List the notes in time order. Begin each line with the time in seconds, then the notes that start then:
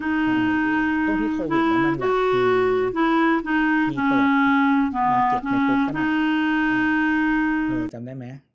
0.00 D#4
1.48 E4
1.98 F#4
2.92 E4
3.42 D#4
3.93 C#4
4.91 B3
5.41 C#4
5.92 D#4